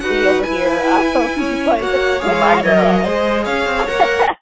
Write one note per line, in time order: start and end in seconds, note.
0.00 0.43 D#4
0.00 0.43 F#4
0.00 1.38 B4
0.00 0.42 F#5
0.42 1.79 E4
0.42 1.37 E4
0.42 1.78 G#5
1.37 1.79 C#4
1.37 3.03 C#5
1.79 2.21 A#3
1.79 2.19 F#4
1.79 2.21 F#5
2.19 2.62 G#3
2.19 2.61 G#4
2.19 2.62 F5
2.63 3.05 F#3
2.63 3.05 A#4
2.63 3.45 D#5
3.03 3.46 G#3
3.03 3.86 G#4
3.03 3.43 C5
3.43 3.66 C#4
3.43 4.27 C#5
3.43 3.87 F5
3.66 3.86 C4
3.86 4.28 A#3
3.86 4.28 A#4
3.86 4.28 F#5